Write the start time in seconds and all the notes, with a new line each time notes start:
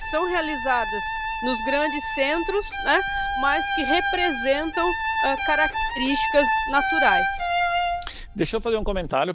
0.00 A5
2.71 G5
4.73 A5
5.37 G5
5.73 A5
5.90 A#5
6.08 A5
6.74 G5
7.38 F5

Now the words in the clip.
são realizadas nos grandes centros, né, mas que representam uh, características naturais. Deixa eu fazer um comentário,